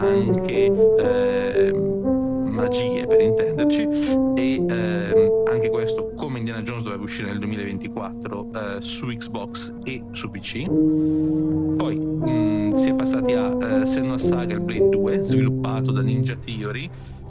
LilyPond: \new Staff \with { instrumentName = "tuba" } { \time 4/4 \tempo 4 = 118 g8 fis8 g8 a8 b4 g4 | c'4 b4 a4 d'4 | c'4 f4 a2 | ais1~ |
ais1~ | ais4 dis2. | dis'4 c'4 b4 c'4 | f4 g4 c2 | }